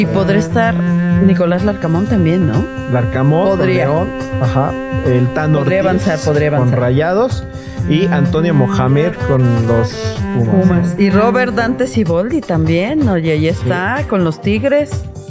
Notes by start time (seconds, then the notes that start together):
0.00 E3
0.49 F3
1.57 C4
7.82 F3
8.36 G3
8.88 A3
9.14 B3
9.39 C4
9.64 B3
9.91 A3
10.19 G3
10.46 F3
10.97 G3
11.46 C3